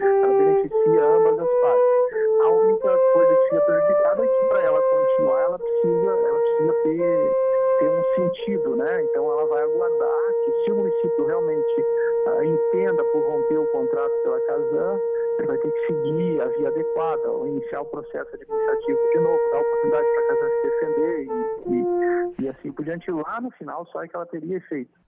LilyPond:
\new Staff \with { instrumentName = "horn" } { \time 4/4 \tempo 4 = 86 g'4 a'4 b'4 a'4 | c''4 d''4 c''2 | ais'2 c''2 | ais'1~ |
ais'1~ | ais'1~ | ais'2~ ais'8 a'8 ais'4~ | ais'2~ ais'8 a'8 f'4 | }